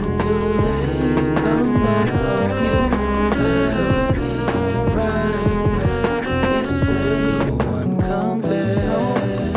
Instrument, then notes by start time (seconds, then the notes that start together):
cello
0.00 G#3
0.86 D#3
1.64 G#3
2.09 A#3
2.49 C4
2.92 G#3
3.33 C#4
3.72 C4
4.17 A#3
4.98 G#3
5.81 A#3
6.25 C4
6.64 C#4